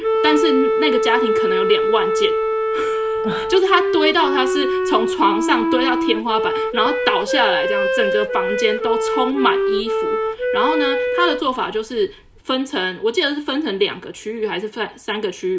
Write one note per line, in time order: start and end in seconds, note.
0.00 3.62 A4
3.63 4.15 G4
4.16 5.18 F#4
5.18 6.21 E4
6.24 6.71 A4
6.71 7.23 B4
7.26 8.28 C5
8.28 8.79 B4
8.79 9.31 A4
9.33 9.82 G4
9.82 10.34 A4
10.38 11.41 B4